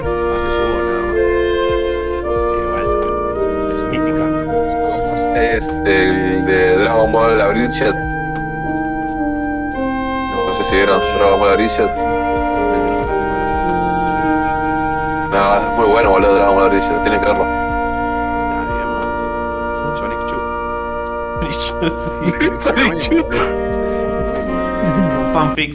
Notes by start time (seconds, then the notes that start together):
0.00 A#3 F4 A#4 D5
1.10 A3 C5
2.22 A#3 A#4 D5
2.78 G#3
3.33 G3 D#4 D#5
3.92 D#3
4.46 A#3 F5
5.02 D4
5.56 D#3 D#4 G5
8.65 D#4
9.16 D4
9.73 C4 C5
10.32 A#3
10.85 G#3 F5
11.95 A#3 D4 A#4
12.54 G#3
13.05 G3 D#4 G5
13.61 F3
14.19 D#3
15.29 A#3 D4 F5
18.64 F4 D5
23.35 G3 A#3 D#5
24.45 F#3 C4 D#4